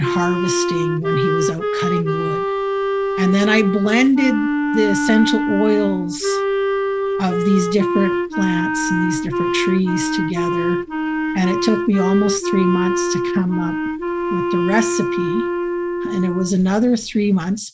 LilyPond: \new Staff \with { instrumentName = "clarinet" } { \time 4/4 \tempo 4 = 116 f'2 g'4 gis'4 | g'1 | d'1 | g'2 gis'4 f'4 |
dis'2 f'4 dis'4 | f'4 dis'4 f'4 g'4 | f'2 dis'4 f'4~ | f'1 | }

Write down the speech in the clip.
harvesting when he was out cutting wood and then I blended the essential oils of these different plants and these different trees together. And it took me almost three months to come up with the recipe. And it was another three months